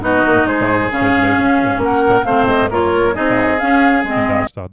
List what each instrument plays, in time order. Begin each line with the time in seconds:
0.00 bassoon B3, clarinet D#4, oboe F#4, flute D#5
0.25 bassoon A#3
0.44 bassoon G#3, oboe G#4, flute C5
0.90 bassoon C#3, clarinet C#4, flute F5
1.37 bassoon C#4
1.77 bassoon A#3, oboe A#4, flute F#5
2.24 bassoon A3, clarinet C4, oboe C5, flute F5
2.47 flute D#5
2.70 bassoon A#3, clarinet F4, oboe A#4, flute C#5
3.13 bassoon C4, clarinet D#4, oboe G#4, flute D#5
3.59 clarinet C#4, bassoon C#4, flute F5
4.03 bassoon G#3, clarinet C4, flute D#5